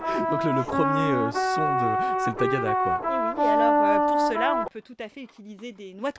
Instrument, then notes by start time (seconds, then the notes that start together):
trombone
0.00 E4
0.70 C#4
1.34 F#4
2.38 G4
2.66 F#4
3.03 E4
3.36 D4
4.33 E4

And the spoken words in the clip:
Donc le, premier euh, son, de, c'est le tagada, quoi. Et oui, et alors pour cela, on peut tout à fait utiliser des noix de